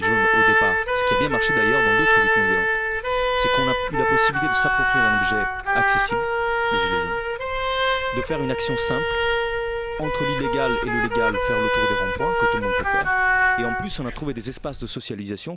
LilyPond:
\new Staff \with { instrumentName = "oboe" } { \time 4/4 \tempo 4 = 138 a'2 b'4 a'4~ | a'2. b'4~ | b'4 a'4 fis'2~ | fis'4 g'4 ais'2~ |
ais'4 c''2 ais'4~ | ais'2. b'4 | ais'4 gis'8 ais'8 b'2 | ais'4 b'8 g'8 fis'2 | }